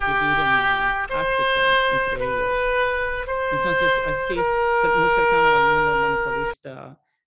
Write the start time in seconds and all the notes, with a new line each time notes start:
0.00 G4
1.09 C5
2.19 B4
3.26 C5
4.35 A#4